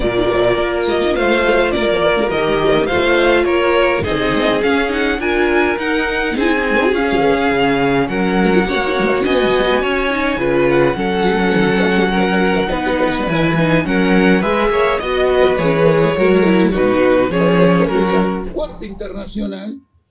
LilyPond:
<<
  \new Staff \with { instrumentName = "violin" } { \time 4/4 \tempo 4 = 104 d''4. dis''8 f''4 d''4 | dis''4 f''4 cis''4 dis''4 | f''8 fis''8 gis''4 fis''4 gis''4 | f''2 fis''2 |
gis''2~ gis''8 fis''4.~ | fis''2. gis''4 | fis''4 e''4 dis''4 cis''4~ | cis''4 b'4 cis''4 ais'4 | }
  \new Staff \with { instrumentName = "violin" } { \time 4/4 ais'2 c''4 ais'4~ | ais'4 c''4 ais'4 gis'4~ | gis'4 ais'2 gis'4~ | gis'2 ais'4 cis''4 |
dis''4 cis''4 b'4 a'4~ | a'4 ais'4 b'2 | ais'4 b'8 cis''8 dis''8 b'4. | ais'4 fis'4 gis'4 fis'4 | }
  \new Staff \with { instrumentName = "viola" } { \time 4/4 f'1 | g'4 f'2 dis'4 | cis'8 dis'8 f'4 dis'2 | cis'2. fis'4~ |
fis'4. dis'8 f'4 cis'4~ | cis'2 dis'4 e'8 dis'8 | cis'4 gis'4 fis'4 gis'4 | fis'8 e'8 dis'4 cis'2 | }
  \new Staff \with { instrumentName = "cello" } { \time 4/4 ais,4 ais4 a4 ais4 | dis4 a4 ais4 c'4 | cis'4 d'4 dis'4 c'4 | cis'4 cis4 fis4 ais4 |
b4 cis'4 cis4 fis4~ | fis2 b4 e4 | fis4 gis8 ais8 b4 e4 | fis4 b,4 f4 fis4 | }
>>